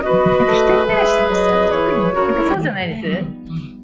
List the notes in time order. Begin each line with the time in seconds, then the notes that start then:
0.00 F#4 B4 D#5
0.06 B3
0.46 A3
0.86 G#3 G#4 E5
1.29 F#3 D#5
1.70 E3 C#5
2.12 C#3 F#4 A#4
2.34 E4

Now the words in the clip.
なんか一人暮らしとかしちゃうと特になんかそうじゃないです？